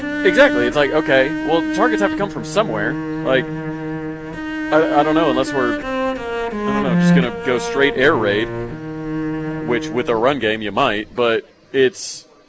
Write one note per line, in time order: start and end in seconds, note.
0.00 0.72 D4
0.74 2.19 D#4
2.19 4.33 D#3
4.33 5.42 D#4
5.45 5.81 D4
5.82 6.16 C4
6.16 6.51 A#3
6.51 6.86 G#3
6.86 7.22 F3
7.25 7.96 A#3
7.96 8.68 A#2
8.70 10.15 D#3